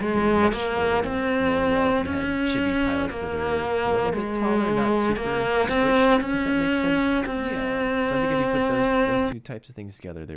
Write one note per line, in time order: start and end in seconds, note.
0.00 0.52 G#3
0.52 1.03 A#3
1.03 2.05 C4
2.05 3.09 C#4
3.09 4.13 A#3
4.13 5.16 G#3
5.16 5.68 A#3
5.68 6.20 C4
6.20 7.24 C#4
7.26 9.32 C4